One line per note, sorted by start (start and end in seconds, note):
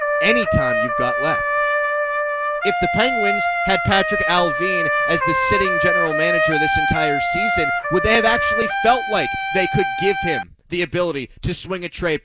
0.00 0.43 D5
0.45 0.88 D#5
0.88 2.61 D5
2.61 3.90 F5
3.90 4.33 D#5
4.36 5.20 D5
5.20 5.64 C5
5.64 6.07 D5
6.09 6.51 D#5
6.51 6.94 G5
6.94 7.81 F5
7.83 8.69 D5
8.69 10.43 G5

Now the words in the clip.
any time you've got left if the Penguins had Patrik Allvin as the sitting general manager this entire season, would they have actually felt like they could give him the ability to swing a trade